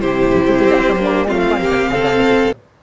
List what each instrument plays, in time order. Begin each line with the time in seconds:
0.00 cello C3, viola E4, violin G4 C5
0.64 cello C4
0.95 cello A#3, viola D4
1.26 cello A3, viola C4, violin F4 F5
1.57 cello A#3, violin G4
1.91 cello C4, violin A4